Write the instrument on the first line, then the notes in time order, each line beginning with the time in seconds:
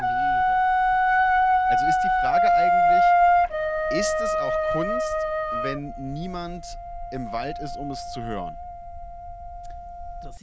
flute
0.00 F#5
2.31 F5
3.49 D#5
5.76 F5